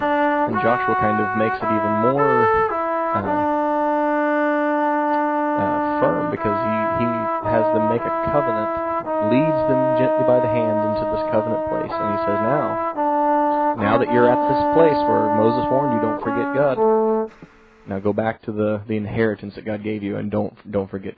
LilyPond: \new Staff \with { instrumentName = "trombone" } { \time 4/4 \tempo 4 = 111 d'4 fis'2 e'4 | a'4 e'4 d'2~ | d'2.~ d'8. e'16~ | e'4.~ e'16 dis'4 e'4~ e'16~ |
e'8. dis'2.~ dis'16~ | dis'2 e'2 | d'4. cis'8 d'2~ | d'2 cis'4 a4 | }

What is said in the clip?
and Joshua kind of makes it even more uh, uh, firm because he he has them make a covenant, leads them gently by the hand into this covenant place, and he says, "Now, now that you're at this place where Moses warned you, don't forget God. Now go back to the the inheritance that God gave you, and don't don't forget